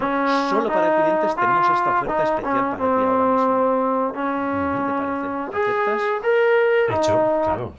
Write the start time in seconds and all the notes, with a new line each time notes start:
0.00 C#4
0.67 D#4
1.36 F4
2.08 D#4
2.44 C#4
2.77 C4
4.13 C#4
5.52 G#4
6.23 A#4
6.90 D#4